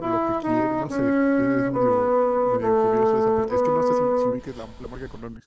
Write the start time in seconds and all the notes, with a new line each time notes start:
0.00 E4
0.42 D#4
0.89 C#4
1.72 B3
2.60 A3
3.48 B3